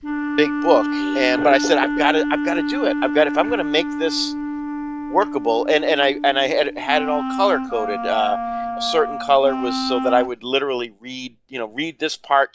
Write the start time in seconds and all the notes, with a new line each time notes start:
0.02 D4
6.87 C4
7.68 A#3
9.42 C4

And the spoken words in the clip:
big book, and but I said I've got to I've got to do it. I've got if I'm going to make this workable, and and I and I had had it all color coded. Uh, a certain color was so that I would literally read, you know, read this part